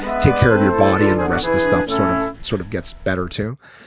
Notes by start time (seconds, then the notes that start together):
0.00 G#3 B3 B4 E5
0.27 D5
0.48 A3 C4 C5
0.71 E4 A4
0.96 D3 F4 B4
1.17 B3 G#4 C5
1.29 F#4 D5
1.41 E3 E4 G#4 B4
1.63 D4
1.85 A2 C#4 E4 A4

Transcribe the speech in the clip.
take care of your body and the rest of the stuff sort of sort of gets better too.